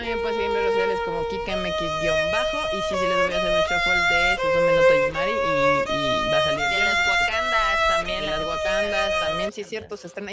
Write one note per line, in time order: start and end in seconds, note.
0.02 1.48 A#4
1.48 2.93 D#5
2.93 3.30 C#5
3.31 3.67 D#5
3.67 4.37 F5
4.37 5.10 C5
5.14 5.86 C#5
5.86 6.57 D#5
6.57 7.30 F5
7.30 8.04 E5
8.05 9.49 D#5